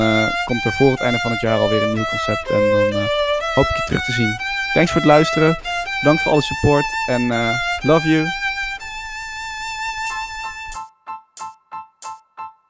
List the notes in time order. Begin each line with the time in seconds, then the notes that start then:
0.00 F5
0.48 G5
0.96 F5
1.46 D5
1.95 E5
2.46 C5
2.91 D5
3.40 E5
3.91 F#5
4.38 G5
4.86 E5
5.64 F5
5.85 G5
6.33 A5
7.31 F5
7.80 G5
8.80 A5